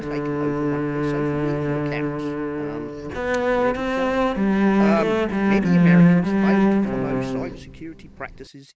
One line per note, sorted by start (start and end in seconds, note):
0.00 3.09 D3
3.14 3.75 B3
3.75 4.36 C4
4.36 4.97 G3
4.97 5.27 A3
5.31 5.62 G3
5.63 6.22 F3
6.22 6.84 G3
6.85 7.47 C3